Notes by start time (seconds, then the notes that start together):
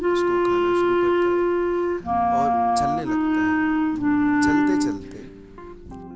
0.00 F4
2.03 A#3
3.02 D#4
3.98 D4